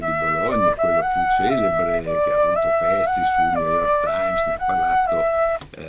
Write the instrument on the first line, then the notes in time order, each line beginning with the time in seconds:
flute
0.01 E5
0.49 D5
0.77 E5
1.01 F#5
1.49 E5
2.06 D5
2.55 E5
3.06 F#5
3.55 D5
4.06 E5
4.58 F#5
5.07 E5